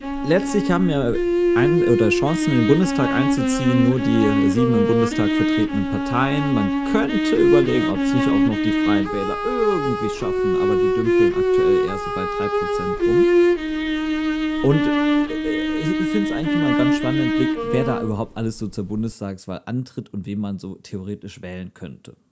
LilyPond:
\new Staff \with { instrumentName = "viola" } { \time 4/4 \tempo 4 = 106 cis'2 f'2 | dis'4 cis'4 c'4 cis'4 | ais4 dis'4 cis'2~ | cis'8 dis'8 f'8 dis'8 cis'4 dis'4 |
gis'2 fis'4. f'8 | fis'4 gis'2 f'4 | dis'2 d'4 dis'4~ | dis'4 d'4 dis'4 ais4 | }